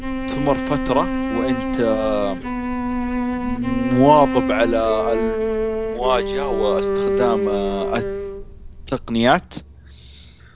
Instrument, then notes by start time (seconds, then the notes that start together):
viola
0.00 C4
2.42 B3
3.62 C4
4.85 A3
6.01 G3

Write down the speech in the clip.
تمر فترة وإنت مواظب على المواجهة واستخدام التقنيات.